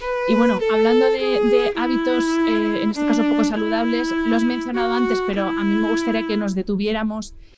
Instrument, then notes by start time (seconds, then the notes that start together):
violin
0.00 B4
0.59 A4
1.19 G#4
1.75 E4
2.94 D4
3.55 E4
4.73 F#4
5.35 E4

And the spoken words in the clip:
Y bueno, hablando de, hábitos, eh, en este caso poco saludables, lo has mencionado antes, pero a mí me gustaría que nos detuviéramos.